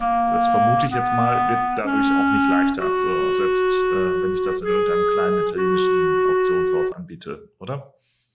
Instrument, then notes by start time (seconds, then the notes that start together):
clarinet
0.00 A#3
0.89 B3
1.84 C#4
2.77 F#4
4.62 G#4
5.54 F#4